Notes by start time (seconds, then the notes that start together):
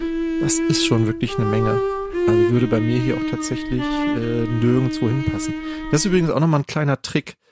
0.00 E4
1.27 G4
2.13 F4
2.53 D#4
3.78 D4
4.21 D#4